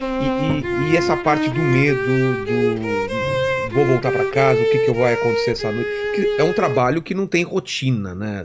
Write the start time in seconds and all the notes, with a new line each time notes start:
0.00 C4
0.62 F4
1.24 D#4
1.53 F4
1.86 G4
2.45 G#4
2.83 A#4
3.08 C5
3.71 F4
4.02 G4
4.33 A4
4.93 A#4
5.58 G#4